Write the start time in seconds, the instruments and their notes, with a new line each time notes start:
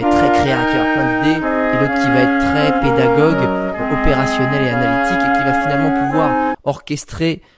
0.00 bassoon D4, clarinet F4, oboe A#4, flute F5
0.44 clarinet D#4, bassoon D#4, flute G5
1.41 bassoon C4, oboe G#4, flute D#5
1.86 bassoon C#4, clarinet C#4, flute F5
2.58 bassoon C4
2.81 bassoon A#3, oboe A#4
3.27 bassoon F#3, flute D#5
3.72 bassoon G#3, clarinet C4, oboe G#4
4.67 bassoon C#3, clarinet C#4, flute F5
5.59 bassoon C#4
5.85 flute F#5
6.08 bassoon C4, clarinet D#4, flute G#5